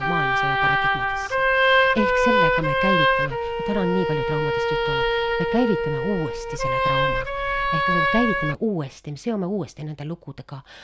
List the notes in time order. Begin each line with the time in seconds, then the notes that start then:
0.00 G4
1.30 C5
1.96 B4
2.62 C5
3.30 A#4
6.58 C5
7.25 C#5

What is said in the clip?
maailmasõja paradigmadesse. ehk sellega me käivitame, täna on nii palju traumadest juttu olnud, me käivitame uuesti selle trauma. ehk me käivitame uuesti, me seome uuesti nende lugudega,